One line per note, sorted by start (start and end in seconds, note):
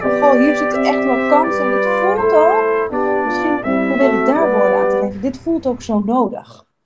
0.00 0.73 B3
0.00 1.82 G4
0.00 0.72 D5
0.00 1.11 D5
0.73 1.45 C4
0.73 1.43 E5
1.13 1.46 C5
1.43 2.18 G3
1.43 2.18 B4
1.43 2.15 D5
1.83 2.18 F4
2.16 2.90 A3
2.16 2.90 E4
2.16 2.91 A4
2.16 2.89 C5
2.90 3.62 B3
2.90 3.62 D4
2.90 3.25 G4
2.90 3.63 D5
3.25 3.61 F4
3.62 3.98 G3
3.62 4.34 C4
3.62 3.98 E4
3.62 4.34 E5
3.98 4.34 A3
3.98 4.34 F#4
4.34 5.06 G3
4.34 5.12 B3
4.34 5.09 G4
4.34 5.06 D5